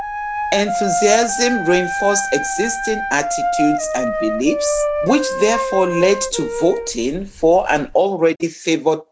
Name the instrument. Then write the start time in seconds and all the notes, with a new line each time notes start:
flute
0.00 G#5
0.65 F5
1.27 G5
3.17 F5
3.78 D#5
4.44 D5
5.07 C5
6.32 A#4